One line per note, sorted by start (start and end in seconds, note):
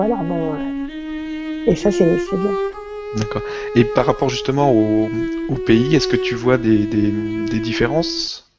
0.00 0.88 C#4
0.88 1.80 D#4
1.81 2.26 F4
2.26 2.72 G4
2.72 4.57 G#4
4.59 5.51 E4
5.51 6.40 F#4
6.40 8.24 E4